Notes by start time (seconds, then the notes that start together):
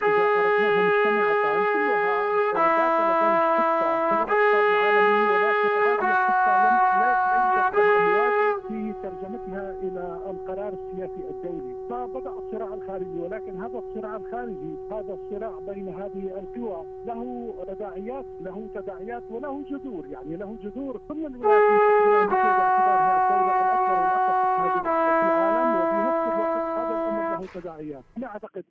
0.01 G#4
2.55 E4
4.28 G#4
6.00 F#4
7.73 G#4
8.56 F#4
21.43 G#4
22.30 F#4
24.84 E4